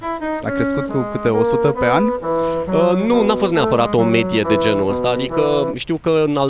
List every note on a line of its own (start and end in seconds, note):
0.01 0.20 E4
0.20 0.42 D#4
0.46 0.88 C#4
0.88 1.32 G#3
1.32 1.74 A#3
1.74 2.18 B3
2.21 2.65 E3
2.66 3.08 F#3
3.08 3.52 B2
3.54 3.75 A3
3.75 3.97 G#3
3.97 4.41 F#3
4.42 4.85 E3
4.85 5.29 B2
5.29 5.73 E3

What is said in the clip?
a crescut cu câte 100 pe an? Uh, nu, n-a fost neapărat o medie de genul ăsta, adică știu că în al